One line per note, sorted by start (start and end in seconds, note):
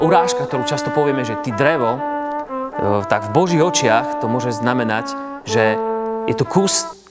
0.00 0.49 B3
0.49 1.49 D4
1.49 1.96 E4
1.96 2.46 D4
2.47 2.72 C4
2.73 2.98 D4
2.98 3.46 E4
3.46 4.93 D4
4.93 5.43 C#4
5.47 6.44 A3
6.44 6.93 E4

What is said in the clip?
urážka, ktorú často povieme, že ty drevo, e, tak v Božích očiach to môže znamenať, že je to kus